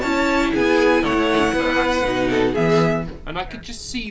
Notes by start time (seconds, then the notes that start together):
0.00 C#4 E4 C#5 A5
0.53 B3 G#4 G#5
1.02 A3 C#5 F#5
1.53 B3 B4
2.04 B2 D#4
2.30 A4
2.52 E3 B3 G#4 E5